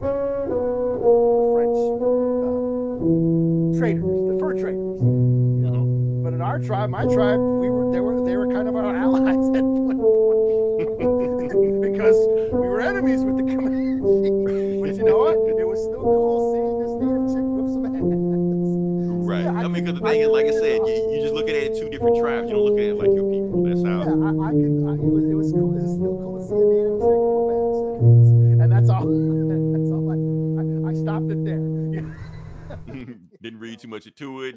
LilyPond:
\new Staff \with { instrumentName = "tuba" } { \time 4/4 \tempo 4 = 60 cis'8 b8 ais4 b4 e4 | fis4 b,2 b4~ | b4 c'4 a4 b8 g8 | a8 b8 c'4 g4 a4 |
ais4 c'4 f2 | a2 ais8 gis8 g8 f8 | dis8 d8 dis8 f8 fis8 gis8 ais4 | ais,4 dis2. | }